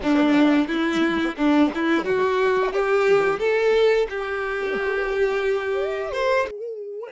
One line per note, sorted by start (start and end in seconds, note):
0.02 0.68 D4
0.68 1.36 E4
1.36 1.70 D4
1.74 2.05 E4
2.05 2.72 F#4
2.72 3.39 G4
3.39 4.07 A4
4.09 6.12 G4
6.12 6.46 C5